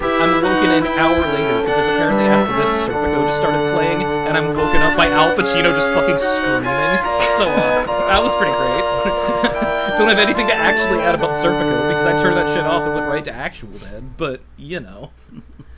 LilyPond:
<<
  \new Staff \with { instrumentName = "oboe" } { \time 4/4 \tempo 4 = 145 e''4 fis''4 g''2 | fis''4 e''2 fis''4~ | fis''2. a''4 | fis''4 f''2 fis''4 |
gis''4 ais''4 gis''4 ais''4~ | ais''2. g''4~ | g''4 a''4. g''8 fis''4~ | fis''1 | }
  \new Staff \with { instrumentName = "horn" } { \time 4/4 b'2. a'4~ | a'4 b'4 a'2~ | a'1 | b'4 cis''2~ cis''8 c''8 |
cis''4 d''4 dis''4 d''4~ | d''1~ | d''2 cis''4 a'4~ | a'1 | }
  \new Staff \with { instrumentName = "trombone" } { \time 4/4 g'4 fis'4 e'2 | d'2 cis'4 d'4~ | d'2. f'4 | fis'4 gis'2 fis'4 |
f'2 dis'4 f'4~ | f'2. e'4 | d'8 e'8 f'8 e'16 d'16 e'4 d'4~ | d'1 | }
  \new Staff \with { instrumentName = "cello" } { \time 4/4 e'4 dis'4 e'4 cis'4 | d'4 g4 a4 d4~ | d2. d'4~ | d'4 cis'2 dis'4 |
f'4 ais4 b4 ais4~ | ais1~ | ais4 a2 d4~ | d1 | }
>>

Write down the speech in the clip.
I'm awoken an hour later because apparently after this, Serpico just started playing, and I'm woken up by Al Pacino just fucking screaming. So uh, that was pretty great. Don't have anything to actually add about Serpico because I turned that shit off and went right to Actual Dead. But you know.